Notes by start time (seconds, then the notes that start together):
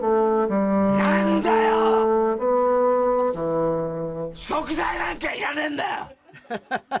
0.00 A3
0.48 G3
1.42 A3
2.38 B3
3.33 E3